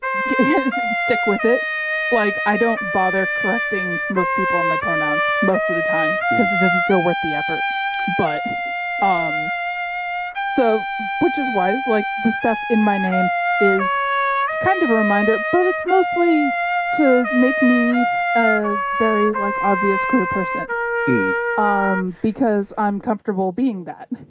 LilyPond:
\new Staff \with { instrumentName = "trumpet" } { \time 4/4 \tempo 4 = 87 c''4 f''4 dis''2 | d''2 c''4 d''4 | dis''4 f''4 g''2 | f''2. g''4~ |
g''2 gis''4 f''4 | cis''4 dis''2 f''4~ | f''4 dis''4 f''4 cis''4 | c''2 ais'2 | }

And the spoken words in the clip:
stick with it. Like i don't bother correcting most people on my pronouns most of the time because it doesn't feel worth the effort. But um so which is why like the stuff in my name is kind of a reminder but it's mostly to make me a very like obvious queer person. Hmm. um because i'm comfortable being that